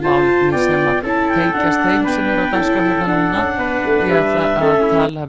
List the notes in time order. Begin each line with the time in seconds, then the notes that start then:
0.00 F4 C5 A5
0.51 B3 D5 G5
1.02 C#4 E4 A4 A5
1.29 G5
1.53 D4 F#5
2.03 B3 B4 G5
2.51 C#4 E4 A4
3.06 D4 F#5
3.33 C#4
3.57 B3 B4
3.85 A3
4.07 G3 E5
4.58 A3 C#4 A4
4.82 E4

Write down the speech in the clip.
málefni sem að tengjast þeim sem eru á dagskrá hérna núna. Ég ætla að tala